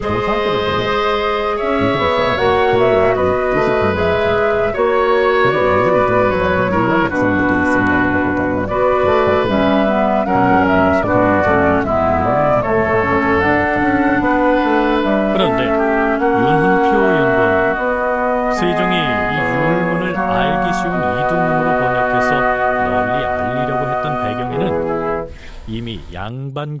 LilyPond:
<<
  \new Staff \with { instrumentName = "flute" } { \time 4/4 \tempo 4 = 76 dis''2 e''4 fis''8 e''8 | dis''4 e''4 cis''4 d''4 | cis''4 b'2 d''4 | e''4 fis''8 e''8 d''4 e''8 d''8 |
cis''4 fis''2 e''4~ | e''8 fis''4 e''4 dis''4.~ | dis''8 cis''2 dis''4.~ | dis''2. gis'4 | }
  \new Staff \with { instrumentName = "oboe" } { \time 4/4 c''2 cis''2 | b'2 cis''4. b'8~ | b'8 ais'8 fis'2 b'4~ | b'4 ais'4 fis'4 e'4 |
a'2 b'4. a'8 | g'8 fis'2. gis'8~ | gis'4. fis'2~ fis'8~ | fis'2.~ fis'8 e'8 | }
  \new Staff \with { instrumentName = "clarinet" } { \time 4/4 gis'2. fis'4~ | fis'4 gis'4 fis'2~ | fis'8 e'8 d'2 fis'4 | cis'8 b8 cis'4 d'8 cis'8 b4 |
a8 cis'8 d'2~ d'8 cis'8~ | cis'2~ cis'8 b4.~ | b4. ais4 b4.~ | b1 | }
  \new Staff \with { instrumentName = "bassoon" } { \time 4/4 gis2 cis'8 b8 ais4 | b8 a8 gis4 ais4 b4 | fis4 b,2 b8 a8 | g4 fis4 b8 a8 gis4 |
a4 d'8 cis'8 b8 a8 g8 a8~ | a8 ais2 b4 gis8~ | gis8 e4 fis4 b,4.~ | b,2. e4 | }
>>